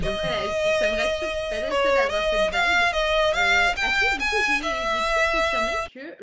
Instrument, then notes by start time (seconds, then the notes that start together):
violin
0.02 D#5
1.70 C#5
2.09 D#5
2.52 F5
2.93 D#5
3.33 F5
3.76 G5
4.19 G#5
4.62 E5